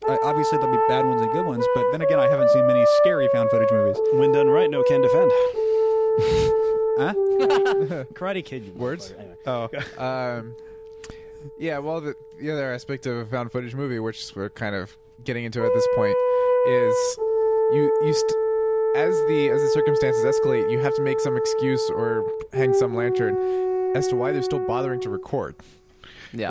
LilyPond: \new Staff \with { instrumentName = "horn" } { \time 4/4 \tempo 4 = 76 a'2 b'8 cis''8 d''4 | cis''4 a'4 b'4 a'4~ | a'4 g'4 a'2~ | a'1~ |
a'2.~ a'8. b'16~ | b'4.~ b'16 a'2~ a'16~ | a'1~ | a'8 g'8 fis'2. | }